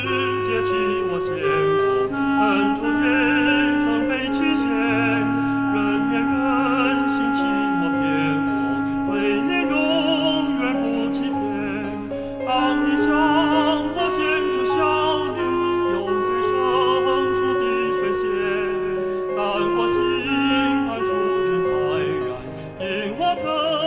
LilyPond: \new Staff \with { instrumentName = "clarinet" } { \time 4/4 \tempo 4 = 86 fis'2 g'4 cis'4 | d'2 cis'2~ | cis'1~ | cis'1~ |
cis'2 d'2 | fis'2 f'4 fis'4~ | fis'1 | f'4 cis'4 fis'2 | }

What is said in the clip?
界弃我嫌我，恩主也曾被弃嫌。人面人心欺我骗我，为你永远不欺骗。当你向我献出笑容。我心安处之泰然，因我可